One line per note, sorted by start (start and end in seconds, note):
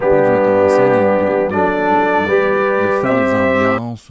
0.00 1.49 G3
0.00 1.52 B3
0.00 1.52 D4
0.00 1.50 G4
1.49 2.25 F#3
1.49 2.28 D4
1.49 2.27 A4
1.49 3.02 D5
2.26 3.02 G3
2.26 3.78 G4
2.26 3.02 B4
3.02 3.78 C4
3.02 3.78 C5
3.02 3.78 E5